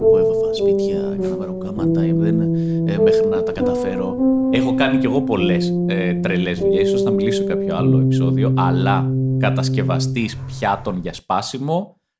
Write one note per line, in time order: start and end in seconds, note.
0.00 0.58 A3
0.58 1.16 G3
1.16 1.76 F#3
1.77 2.96 E3
2.96 3.56 A3
3.59 4.17 B3
4.17 5.37 C4
5.37 6.57 F3
6.59 7.78 G3
7.78 10.18 C3